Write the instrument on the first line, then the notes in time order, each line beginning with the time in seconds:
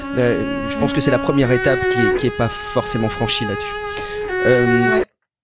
cello
0.00 C#4
1.43 F#4
2.17 G#4
4.29 F#4